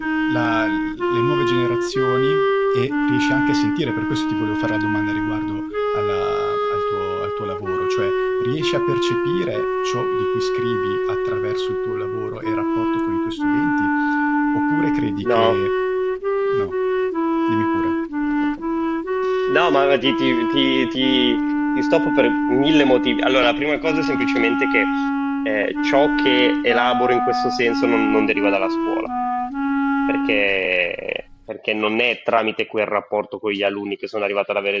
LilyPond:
\new Staff \with { instrumentName = "clarinet" } { \time 4/4 \tempo 4 = 63 dis'4 f'4 g'4 d'4 | dis'2 gis'2 | fis'4 f'4 fis'2~ | fis'4 e'4 d'2 |
fis'4 g'8 fis'8 e'4 d'8 e'8 | fis'4 e'4 d'2~ | d'4 cis'2 d'4 | b4 cis'8. d'16 e'8 b8 cis'4 | }